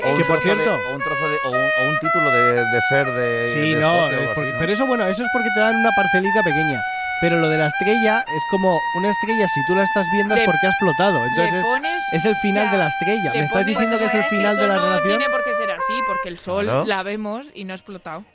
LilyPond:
\new Staff \with { instrumentName = "trumpet" } { \time 4/4 \tempo 4 = 118 b'2 cis''4 dis''4 | e''4 fis''4 dis''2~ | dis''2~ dis''16 fis''4 g''8.~ | g''16 a''8 g''8 fis''2 g''8.~ |
g''16 ais''2 a''4.~ a''16~ | a''16 g''4 a''2 g''8.~ | g''2. e''4~ | e''4 d''2 c''4 | }